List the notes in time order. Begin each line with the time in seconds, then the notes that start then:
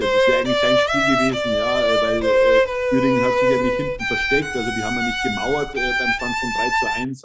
0.00 C5
0.45 D5
0.87 E5
1.33 D5
2.21 C5
2.66 B4
3.98 G5
4.41 F#5
5.75 G5
6.19 A5